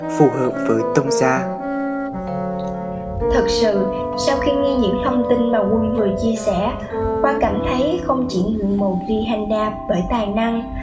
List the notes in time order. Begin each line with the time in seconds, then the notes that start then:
0.00 D#4
0.51 C#4
0.77 B3
1.05 A#3
1.34 F#3
1.57 C#4
2.13 F#3
3.18 A#3
3.71 B3
6.34 G#3
6.90 A3
7.42 E3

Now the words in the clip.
phù hợp với tông da. Thật sự, sau khi nghe những thông tin mà Quân vừa chia sẻ, hoa cảm thấy không chỉ ngưỡng mộ Rihanna bởi tài năng